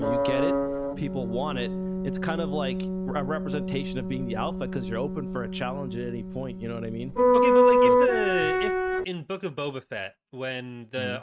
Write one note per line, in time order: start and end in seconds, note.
0.00 0.93 C#3
0.93 7.12 F#3
7.15 8.07 B3
8.07 9.02 F#4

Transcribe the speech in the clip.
You get it, people want it. It's kind of like a representation of being the alpha because you're open for a challenge at any point. You know what I mean? Okay, but like if the if in Book of Boba Fett when the Mhm.